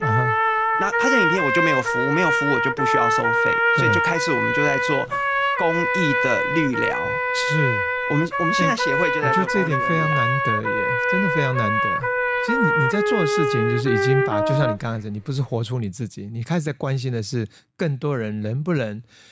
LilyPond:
\new Staff \with { instrumentName = "trumpet" } { \time 4/4 \tempo 4 = 130 a'2 ais'4 c''4 | ais'2 a'4 ais'4~ | ais'4 b'2 cis''4 | b'2~ b'8 ais'8 b'4~ |
b'2 cis''4 b'4 | a'8 b'8 cis''2 b'4~ | b'4 cis''4 b'4 ais'4 | gis'2 g'4 dis'4 | }